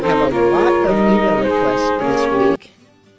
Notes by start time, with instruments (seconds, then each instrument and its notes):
0.00 double bass C4, viola D#4, saxophone A4, flute C5
0.29 double bass A#3, viola F4, saxophone A#4, flute C#5
0.55 double bass G#3
0.86 double bass G3, viola D#4, flute D#5
1.43 double bass G#3, saxophone G#4, flute C5
1.99 double bass A#3, viola C#4, flute C#5
2.28 saxophone G4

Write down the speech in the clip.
Have a lot of email requests this week.